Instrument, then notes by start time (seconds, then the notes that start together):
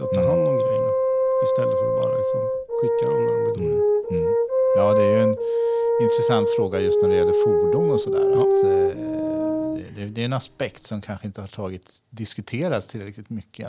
horn
0.00 C5
2.69 A#4
3.57 G#4
4.03 A#4
4.48 C5
5.36 A#4
6.70 G#4
8.03 G4
8.93 D#4